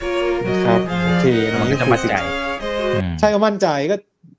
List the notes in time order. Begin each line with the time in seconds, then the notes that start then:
0.00 A#3 F4 A#4 C#5
0.43 F#3 F#4 D#5
0.84 F3 G#4 C5 F5
1.07 D5
1.27 D#4 A#4 D#5 F#5
1.50 C#4
1.71 C4 G#4 G#5
1.93 F#5
2.16 C#4 C#5 F5
2.59 G#3 C5 D#5
2.78 F#4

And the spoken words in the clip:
นะครับอืมโอเคอันแล้วมันนี้ก็จะคือมั่นสิ่งใจอืมใช่ก็มั่นใจก็